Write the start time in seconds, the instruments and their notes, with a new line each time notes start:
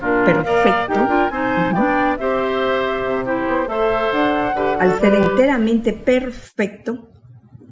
0.00 bassoon A#2, clarinet D4, oboe F4, flute A#4
0.43 bassoon A#3, clarinet A#4, oboe D5, flute F5
0.87 bassoon D#4, clarinet G4, oboe A#4, flute G5
1.07 bassoon D4, clarinet F4
1.29 bassoon C4, clarinet D#4, oboe C5, flute G#5
1.72 bassoon B3, clarinet D4, oboe D5, flute G5
2.16 bassoon C4, clarinet G4, oboe C5, flute E5
3.04 bassoon C3
3.25 clarinet E4, oboe G4, flute C5
3.46 bassoon B3
3.65 bassoon A3, clarinet A4, oboe C5, flute E5
4.11 bassoon D4, flute F#5
4.53 bassoon D3, clarinet G4, oboe B4
4.75 clarinet F#4, oboe A4
4.97 bassoon G3, clarinet G4, oboe B4, flute D5